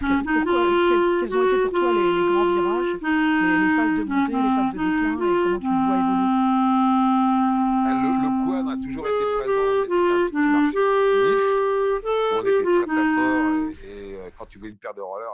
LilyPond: \new Staff \with { instrumentName = "clarinet" } { \time 4/4 \tempo 4 = 140 cis'8 dis'8 f'2 fis'4 | f'2. dis'4~ | dis'4. cis'8 c'4 dis'4 | f'4 c'2.~ |
c'1~ | c'4 gis'4 g'4 f'4 | d'4 g'2. | a'4 g'8 f'8 dis'2 | }